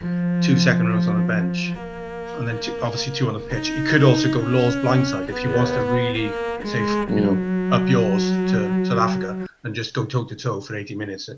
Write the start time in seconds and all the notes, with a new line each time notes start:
0.02 F3
1.74 A#3
3.53 D#4
4.39 C#4
5.31 B3
6.15 A#3
6.63 G#3
7.07 F#3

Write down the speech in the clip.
two second rows on the bench, and then two, obviously two on the pitch. He could also go Law's blindside if he wants to really say, you know, up yours to South Africa and just go toe to toe for 80 minutes.